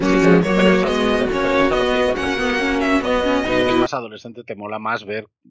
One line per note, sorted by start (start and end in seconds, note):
0.00 0.21 F#3
0.00 0.22 A#3
0.00 0.43 C#4
0.00 0.42 F#4
0.21 0.42 F3
0.21 0.44 G#3
0.42 0.83 F#3
0.42 0.86 A#3
0.42 3.45 F#4
0.42 0.85 C#5
0.83 1.26 G#3
0.83 1.29 B3
0.83 1.29 D#5
1.31 1.71 A#3
1.31 1.71 C#4
1.31 1.71 C#5
1.71 2.14 B3
1.71 2.14 D#5
2.16 3.00 A#3
2.16 2.37 C#4
2.16 2.80 F#5
2.37 2.58 B3
2.58 3.01 C#4
2.80 3.01 E5
3.00 3.43 B3
3.00 3.23 B3
3.00 3.87 D#5
3.23 3.44 C#4
3.44 3.87 B2
3.44 3.66 D#4
3.44 3.87 B4
3.69 3.87 E4